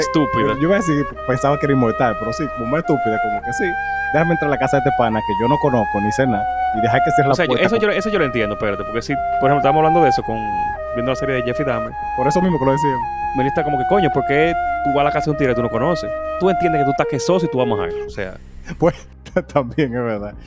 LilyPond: \new Staff \with { instrumentName = "flute" } { \time 4/4 \tempo 4 = 106 c''4 cis''4 dis''2~ | dis''4 f''4 g''2 | fis''4 ais''4 gis''4 fis''4 | f''4 dis''2. |
f''4 g''4 gis''4 dis''4~ | dis''4 gis''4 ais''4 gis''4 | fis''4 f''2 dis''4~ | dis''4 f''4 ais'4 gis'4 | }